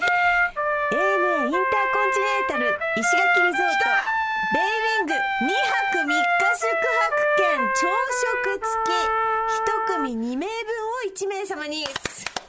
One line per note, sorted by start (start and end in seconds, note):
0.00 0.50 F5
0.55 1.52 D5
1.52 2.52 C5
2.52 2.77 D5
2.80 3.02 E5
3.02 3.52 F5
3.52 4.03 G5
4.05 5.06 A5
5.08 6.07 G5
6.07 6.57 F5
6.60 7.10 E5
7.10 7.57 D5
7.57 8.07 C5
8.08 8.59 B4
8.61 10.12 A4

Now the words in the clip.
ANA インターコンチネンタル石垣リゾート来た ベイウィング2 泊3日宿 泊券朝食付き。1組2名分を1名様に。